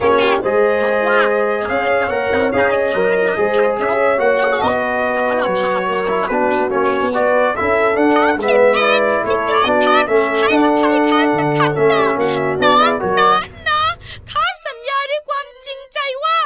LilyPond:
<<
  \new Staff \with { instrumentName = "trumpet" } { \time 4/4 \tempo 4 = 143 cis''4 dis''2. | f''4 fis''4 f''8 dis''4.~ | dis''4 e''4 fis''4 dis''4~ | dis''4 cis''2 b'4 |
cis''4 d''4 e''4 fis''4 | e''4 d''4 cis''4 d''4 | e''4 fis''2. | e''4 fis''8 e''8 d''4 cis''4 | }
  \new Staff \with { instrumentName = "horn" } { \time 4/4 gis'8 g'8 c''2. | cis''1 | c''4 cis''2 b'4~ | b'2 ais'4 fis'4~ |
fis'4 b'4 a'2 | b'2 a'4 fis'4 | a'1~ | a'8 g'8 fis'4. gis'8 ais'4 | }
  \new Staff \with { instrumentName = "trombone" } { \time 4/4 cis'4 gis'2.~ | gis'4 ais'4 gis'4 ais'4 | gis'2 fis'2~ | fis'2~ fis'8 e'8 d'4 |
cis'4 fis'4 e'4 d'4 | b4 e'2 d'4 | cis'4 d'2. | cis'2 d'8 e'8 fis'4 | }
  \new Staff \with { instrumentName = "tuba" } { \time 4/4 ais4 gis2. | cis'4 ais8 c'8 cis'4 fis4 | gis4 cis'4 ais4 b4~ | b4 fis2 b4 |
ais8. b4~ b16 cis'4 d'4 | gis2 a4 b4 | a4 d'2 d4 | a4 ais4 b4 fis4 | }
>>